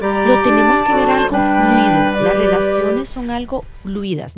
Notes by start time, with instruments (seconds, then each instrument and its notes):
0.00 bassoon G3, clarinet G4, oboe D5, flute A#5
0.44 bassoon D4, flute A5
0.88 bassoon D3, clarinet F#4
1.08 oboe C5
1.29 bassoon G3, clarinet D4, oboe B4, flute G5
2.13 flute D5
2.19 clarinet G4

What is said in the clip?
lo tenemos que ver algo fluido. Las relaciones son algo fluidas,